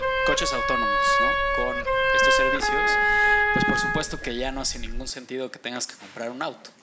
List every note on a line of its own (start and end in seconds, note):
0.00 0.37 C5
0.37 1.85 C#5
1.85 2.59 C5
2.60 4.08 G#4